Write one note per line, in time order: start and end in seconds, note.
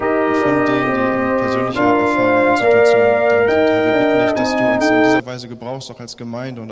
0.00 0.40 D#4
0.00 1.73 G4
0.00 0.87 A#4
0.00 1.75 D#5
0.40 0.84 D4
0.86 1.73 C4
0.86 1.74 C5
1.74 2.60 D4
1.74 2.61 F4
1.74 2.14 A#4
1.74 3.47 F5
2.14 2.58 C5
2.59 3.47 A#3
2.59 4.34 A#4
2.59 3.45 D5
3.46 3.91 D#4
3.46 4.77 D#5
3.46 4.34 G5
3.92 4.35 D4
4.34 4.78 C4
4.34 5.20 D#4
4.34 4.78 G#5
4.77 5.20 D#4
4.77 5.20 A4
4.77 5.20 G5